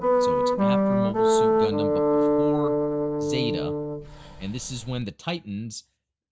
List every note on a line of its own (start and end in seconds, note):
0.00 0.56 B3
0.56 1.12 G3
1.12 1.69 A3
1.69 4.00 D3